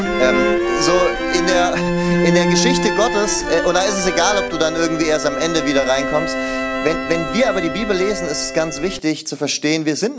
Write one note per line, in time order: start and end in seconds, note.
0.00 1.16 F4
0.00 0.59 C5
0.00 0.56 F5
0.07 0.57 G#3
0.57 1.13 A#3
0.57 1.14 C#5
0.57 1.73 G5
1.14 1.73 C4
1.14 1.73 E4
1.14 3.38 C5
1.73 2.85 F3
1.73 3.97 F4
1.73 3.95 A5
2.86 3.12 F4
3.12 3.40 E4
3.42 3.70 D4
3.42 4.52 D5
3.70 3.98 C4
3.95 4.52 B3
3.95 8.99 G4
3.95 4.50 G5
4.50 8.99 C4
4.50 8.99 C5
4.50 8.98 E5